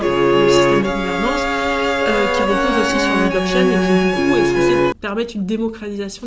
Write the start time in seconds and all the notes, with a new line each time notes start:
0.00 C#3 F4 G#4 C#5
0.82 C#4 G#4 C#5 F5
2.09 B3
2.48 A#3 C#4 F#5
2.92 G#3
3.30 F#3 F#4 G#5
4.14 C#3 F4
4.54 B4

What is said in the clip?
le système de gouvernance, qui repose aussi sur une blockchain et qui du coup est censé permettre une démocratisation